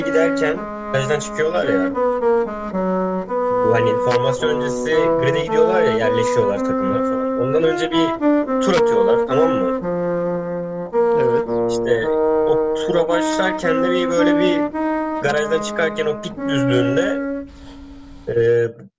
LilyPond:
\new Staff \with { instrumentName = "bassoon" } { \time 4/4 \tempo 4 = 110 cis'4 gis2 cis'8 b8 | ais8 gis8 fis4 b2 | b,4 e4 a4 b4 | c'2 f'8 e'8 d'8 c'8 |
ais4 c'4 f2 | ais4 ais,4 dis2 | dis'4 c'4 d'4 dis'4 | gis2 cis'2 | }